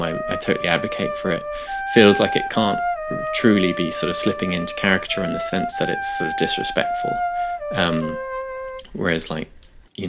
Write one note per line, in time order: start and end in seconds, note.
0.00 0.42 D#5
0.44 1.66 D5
1.66 2.50 G5
2.53 2.95 F5
2.95 3.37 D#5
3.37 5.06 D5
5.07 5.49 E5
5.49 5.71 F5
5.71 6.76 G5
6.76 7.59 F5
7.59 8.00 D5
8.00 8.85 C5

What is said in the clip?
I, I totally advocate for it feels like it can't truly be sort of slipping into caricature in the sense that it's sort of disrespectful um, whereas like you